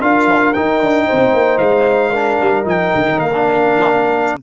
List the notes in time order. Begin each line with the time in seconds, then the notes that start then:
0.00 D4 F4 A#4 F5
0.53 D#4 G5
0.80 D4
1.05 C4 C5
1.33 A#3
1.58 G#3 F5
2.10 D4 A#4
2.40 G3
2.64 F3 D#4 G5
2.94 D#3
3.19 A#3 F5
3.34 D4